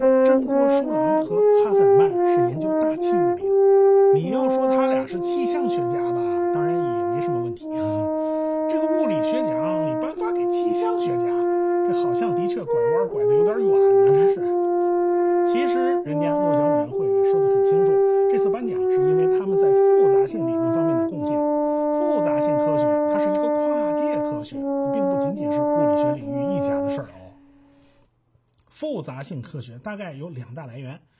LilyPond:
\new Staff \with { instrumentName = "horn" } { \time 4/4 \tempo 4 = 71 c'8 cis'8 dis'8 gis'8 g'8 f'8 dis'8 f'8 | g'4 c'4 f'2~ | f'4 dis'2. | f'2. ais'8 gis'8 |
g'4 f'2 d'4 | g'2 fis'4 g'4 | e'4 d'2.~ | d'4 cis'4 d'4 cis'4 | }